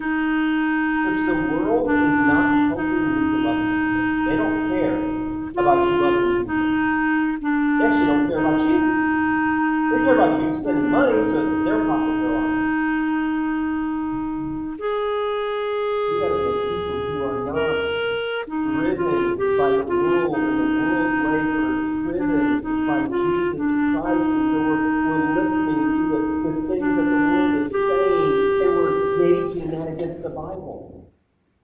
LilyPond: \new Staff \with { instrumentName = "clarinet" } { \time 4/4 \tempo 4 = 65 dis'2 d'4 dis'4~ | dis'2 f'4 dis'4 | d'4 dis'2~ dis'8 d'8 | dis'1 |
gis'2. ais'4 | dis'8 f'8 g'8 f'8 dis'2 | d'8 dis'8 f'8 d'8 dis'2~ | dis'4 d'4 g'2 | }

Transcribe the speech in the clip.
Church, the world is not helping you to love Jesus. They don't care about you loving Jesus. They actually don't care about you. They care about you spending money so that their pockets are lined. So we've got to be a people who are not driven by the world and the world's ways, but are driven by Jesus Christ. And so we're, we're listening to the, the things that the world is saying, and we're gauging that against the Bible.